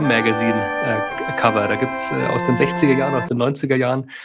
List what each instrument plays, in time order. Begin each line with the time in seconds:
0.00 double bass B3, trombone D4, trumpet D5 G5
1.09 double bass C4, trombone E4, trumpet C5
2.18 double bass F3, trumpet A5
2.25 trombone F4
2.75 trombone E4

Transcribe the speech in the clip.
Magazine äh, Cover. Da gibt es äh, aus den 60er Jahren, aus den 90er Jahren